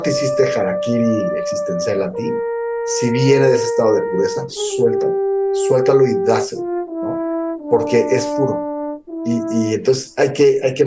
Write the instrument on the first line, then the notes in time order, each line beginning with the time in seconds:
horn
0.00 D5
2.13 A#4
4.55 G#4
4.69 G4
6.53 F4
6.86 E4
7.58 D4
9.07 E4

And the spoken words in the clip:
te hiciste harakiri existencial a ti, si viene de ese estado de pureza, suéltalo, suéltalo y dáselo, ¿no? Porque es puro. Y, y entonces hay que, hay que